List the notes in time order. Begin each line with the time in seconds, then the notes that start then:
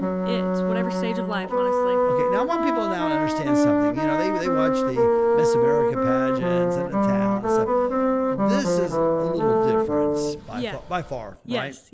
0.00 F#3
1.48 B3
2.47 E4
2.98 D#4
3.44 D4
3.95 D#4
4.43 C4
4.95 A#3
5.93 C4
6.40 F3
6.91 G3
7.42 A3
7.65 B3
7.89 C4
8.37 G3
8.63 F3
8.89 E3
9.37 A3
9.85 D3